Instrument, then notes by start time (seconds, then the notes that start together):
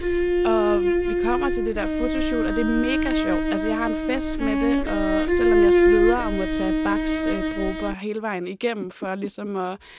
viola
0.00 F4
1.74 D#4
4.39 C#4
4.85 D#4
5.27 F4
6.17 D#4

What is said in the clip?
Og vi kommer til det der fotoshoot, og det er mega sjovt. Altså, jeg har en fest med det, og selvom jeg sveder og må tage baksdråber hele vejen igennem, for ligesom at,